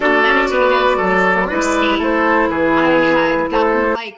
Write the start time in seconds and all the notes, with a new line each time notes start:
0.00 D4 F#4 A4 D5
0.25 C#4
0.49 B3 B4
0.97 F#3 A4
1.49 G#3 E4 B4
1.98 A3 A4 C5
2.49 E3 G#4 B4
3.50 A3 A4 C5